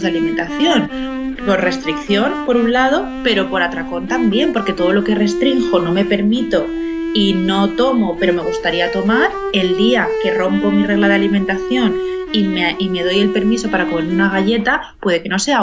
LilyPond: \new Staff \with { instrumentName = "viola" } { \time 4/4 \tempo 4 = 132 e'4 d'4 c'4 b8 c'8 | d'8 c'8 d'8 b8 c'2~ | c'4 e'8 f'8 g'8 e'8 f'4~ | f'2 e'2~ |
e'2 f'8 a'8 ais'4 | a'8 g'8 fis'4 a'4 d'4 | e'4 fis'2 dis'4 | fis'2 dis'4 e'8 dis'8 | }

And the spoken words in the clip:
de alimentación por restricción, por un lado, pero por atracón también, porque todo lo que restrinjo no me permito y no tomo, pero me gustaría tomar, el día que rompo mi regla de alimentación y me, y me doy el permiso para comerme una galleta, puede que no sea